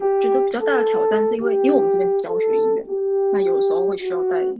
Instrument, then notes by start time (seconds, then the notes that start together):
horn
0.00 G4
0.59 A4
1.40 G4
2.26 A4
2.87 G4
3.99 F#4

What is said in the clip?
觉得比较大的挑战是因为，因为我们这边是教学医院，那有时候会需要带